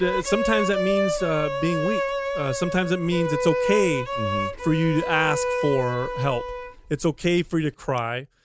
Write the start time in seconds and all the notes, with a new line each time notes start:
0.00 B4
0.25 C#5
0.72 D5
1.18 C#5
3.10 B4
4.05 C#5
4.58 B4